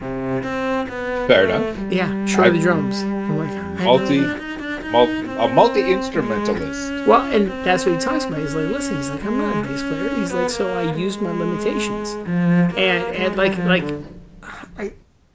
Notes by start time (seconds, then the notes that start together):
0.00 C3
0.43 C4
0.89 B3
1.30 A3
1.76 G3
3.94 C4
4.16 D4
4.38 D#4
4.59 D4
4.81 D#4
5.25 C4
6.13 G#3
6.58 C#4
7.47 C4
8.32 C#4
9.21 G#3
9.65 C#4
10.30 B3
10.50 A#3
10.94 G#3
12.26 F3
12.70 A#3
13.14 G#3
13.36 G3
13.56 F3
13.80 D3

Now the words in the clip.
Fair enough. Yeah, short of the drums. I'm like, I had Multi, a multi instrumentalist. Well, and that's what he talks about. He's like, listen, he's like, I'm not a bass player. He's like, so I used my limitations, and and like like, I,